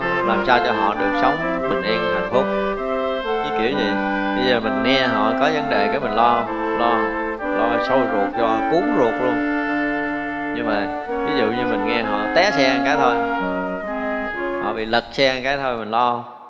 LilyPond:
<<
  \new Staff \with { instrumentName = "flute" } { \time 4/4 \tempo 4 = 130 c''4 f''8 a''8 g''8 f''8 e''4 | d''2 e''4 fis''4 | g''2 e''2 | f''4 e''4 c''2 |
d''4 e''8 f''8 g''4 f''4~ | f''2. fis''4~ | fis''2 gis''8 fis''8 f''4~ | f''4 dis''2 cis''4 | }
  \new Staff \with { instrumentName = "oboe" } { \time 4/4 a'8 ais'8 c''4 d''4. c''8~ | c''4 b'4 c''2 | b'2 g'2 | a'4 b'4 a'2 |
g'2 a'2~ | a'1 | cis''4 b'8 a'8 gis'2 | ais'2 gis'2 | }
  \new Staff \with { instrumentName = "clarinet" } { \time 4/4 f'4. e'8 d'4 e'8 g'8 | a'4 g'2 a'4 | d'2 c'2~ | c'4 b4 e'2 |
d'4 c'8 d'8 e'4 d'4~ | d'1 | cis'4 d'4 dis'4 cis'4~ | cis'2 c'4 f'4 | }
  \new Staff \with { instrumentName = "bassoon" } { \time 4/4 f8 g8 a4 b4 c'4 | f4 g4 c'4 a4 | g2 c4 c'4 | a4 gis4 a2 |
b4 c'4 cis'4 d'4~ | d'4 d2 d'4 | ais4 b4 c'4 cis'4 | ais4 fis4 gis4 cis4 | }
>>